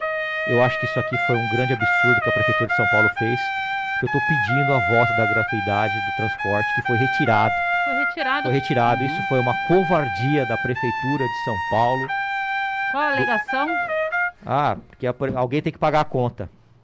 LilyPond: \new Staff \with { instrumentName = "trumpet" } { \time 4/4 \tempo 4 = 134 dis''2~ dis''8 f''8 g''4 | f''4 dis''4 f''4 g''4~ | g''4 gis''4 f''2~ | f''16 g''2 gis''4 g''8.~ |
g''16 f''2 g''4.~ g''16~ | g''1 | a''4 ais''2 g''4~ | g''4 gis''4 g''8 f''8 dis''8 f''8 | }